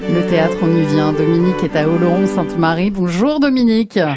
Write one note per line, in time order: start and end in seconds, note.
0.00 0.56 F#3
0.00 1.70 D4
0.00 0.84 A4
0.00 0.28 D5
0.28 0.56 C5
0.56 1.11 G3
0.56 1.12 B4
0.88 1.44 G4
1.11 1.67 D3
1.11 1.40 A4
1.40 1.68 F#4
1.40 1.68 B4
1.68 2.80 G3
1.68 2.82 B3
1.68 2.80 D4
1.68 2.83 G4